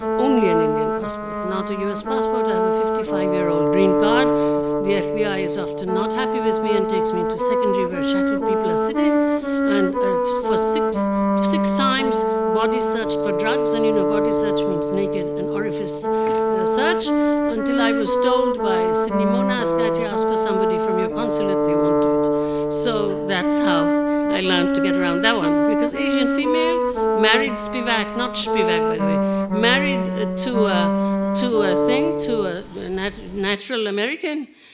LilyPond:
\new Staff \with { instrumentName = "bassoon" } { \time 4/4 \tempo 4 = 59 a4 gis4 a4 d4~ | d4.~ d16 a4. b8 cis'16~ | cis'16 a8 d'8 cis'8 b8 a8 g4 a16~ | a8. d2. a16~ |
a8. d'8 cis'8 b8 a8 g8 e8 a16~ | a8. d2~ d16 d'4 | cis'4 d'8 cis'8 b8 a8 gis4 | a8 g8 fis4 g4 d4 | }